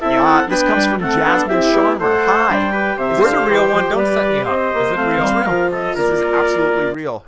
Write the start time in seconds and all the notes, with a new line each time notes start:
0.00 C4 E4 A4 E5
0.24 F#5
0.47 B3 D4 B4 G5
0.74 G3
0.99 A3 C4 A4 F#5
1.22 B3 D4
1.46 C4 E4 G4 E5
1.71 B3
1.98 A3 A4 C5 F#5
2.48 G3 D4 G5
2.71 G4 B4
2.96 C3 C5 E5
3.21 D3 F5
3.46 E3 G5
3.72 F3
3.94 G3 B4 D5
4.45 C4 C5 D#5
4.73 A#3
4.94 A3 C4 F5
5.20 G3
5.44 F3 F4 A#4
5.71 A4 D#5
5.95 A#3 A#4 D5